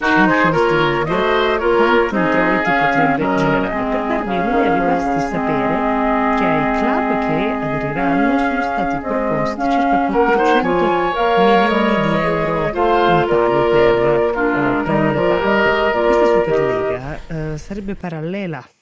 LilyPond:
<<
  \new Staff \with { instrumentName = "flute" } { \time 4/4 \tempo 4 = 113 ais'8 c''8 cis''4 dis''4 cis''4 | dis''4 f''4 dis''2 | f''2 dis''2~ | dis''2. f''4~ |
f''4 dis''4 f''4 fis''4 | gis''4 f''4 dis''2 | f''4 d''2 ais'4 | dis''8 d''8 dis''4 d''4 dis''4 | }
  \new Staff \with { instrumentName = "oboe" } { \time 4/4 fis'8 gis'8 ais'4 c''4 ais'4 | gis'2 ais'4 gis'4~ | gis'1~ | gis'1~ |
gis'2. ais'8 c''8 | cis''1 | c''4 ais'2 f'4 | ais'1 | }
  \new Staff \with { instrumentName = "clarinet" } { \time 4/4 dis'4 f'4 fis'4 f'4 | dis'4 cis'8 c'8 cis'4 c'4 | cis'2 c'2~ | c'2. cis'4~ |
cis'4 gis4 cis'4. dis'8 | f'4 ais'2 gis'4 | f'2. d'4 | dis'8 f'8 g'4 f'4 g'4 | }
  \new Staff \with { instrumentName = "bassoon" } { \time 4/4 dis'4 ais4 a4 ais4 | c'4 cis'4 fis4 gis4 | cis8 dis8 f8 cis8 gis2~ | gis2. cis'4~ |
cis'4 c'4 cis'4 ais4 | f4 ais4 g4 gis4 | a4 ais2~ ais8 gis8 | g8 f8 g8 gis8 ais4 dis4 | }
>>